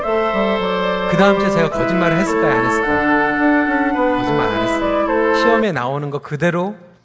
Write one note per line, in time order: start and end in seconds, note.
0.00 0.33 A3
0.00 1.15 A4
0.00 1.68 C5
0.00 0.59 E5
0.33 0.59 G3
0.59 1.14 F#3
0.59 1.71 D5
1.14 1.68 G3
1.14 1.71 G4
1.68 2.24 G#3
1.68 2.85 E4
1.68 2.25 B4
1.68 2.26 E5
2.25 2.84 A3
2.25 3.93 A4
2.25 2.82 C#5
2.82 3.38 D3
2.82 4.49 D4
2.82 4.50 F#5
3.38 3.66 D4
3.66 3.95 C#4
3.93 4.23 B3
3.93 5.05 B4
4.25 4.53 A3
4.49 5.07 G#3
4.49 5.62 E4
4.49 4.79 E5
4.80 5.07 D5
5.06 5.63 A3
5.06 5.62 A4
5.06 5.63 C5